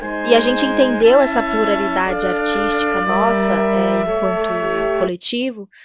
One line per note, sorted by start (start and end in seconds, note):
0.00 1.03 G#3
0.00 1.01 D#4
0.00 1.03 C5
0.00 1.02 G#5
1.01 2.05 C#4
1.01 2.03 E4
1.01 2.03 E5
1.01 2.04 A5
2.03 3.07 D4
2.03 3.06 A4
2.03 4.07 D5
2.03 3.07 F5
3.06 4.06 G3
3.06 4.06 A#4
3.06 5.08 E5
4.06 5.07 A3
4.06 4.57 A4
4.06 5.08 C#5
4.61 5.08 G4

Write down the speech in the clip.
E a gente entendeu essa pluralidade artística nossa, é, enquanto coletivo,